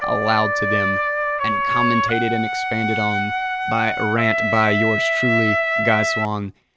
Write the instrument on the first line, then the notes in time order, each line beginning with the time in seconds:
trumpet
0.00 D5
1.39 C#5
2.08 F#5
4.17 E5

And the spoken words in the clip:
aloud to them and commentated and expanded on by rant by yours truly, Guy Swan.